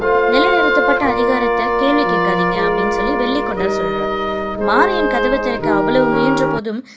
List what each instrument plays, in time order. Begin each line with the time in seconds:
0.00 tuba A3, trombone F4, saxophone C5, oboe F5
1.00 tuba A#3, saxophone A#4, oboe D5
2.04 tuba F3
2.53 tuba G#3
3.56 tuba G3, trombone D#4, oboe D#5
4.55 tuba G#3, saxophone G#4, oboe C5
5.57 tuba D#3, saxophone G4, oboe A#4
6.10 trombone C#4